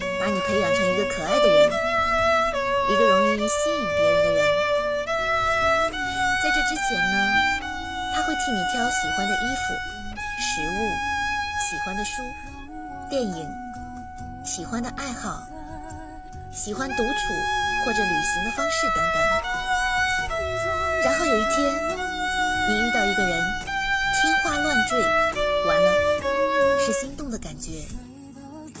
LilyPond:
\new Staff \with { instrumentName = "violin" } { \time 4/4 \tempo 4 = 71 cis''4. d''8 e''4 cis''4 | d''2 e''4 fis''4 | g''4 fis''2. | gis''2. fis''4~ |
fis''1 | gis''2 e''4 fis''4 | e''2 fis''2 | g''4 fis''8 e''8 d''4 cis''4 | }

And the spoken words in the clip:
把你培养成一个可爱的人，一个容易吸引别人的人。”在这之前呢，他会替你挑喜欢的衣服、食物、喜欢的书、电影、喜欢的爱好、喜欢独处或者旅行的方式等等。然后有一天，你遇到一个人，天花乱坠，完了，是心动的感觉。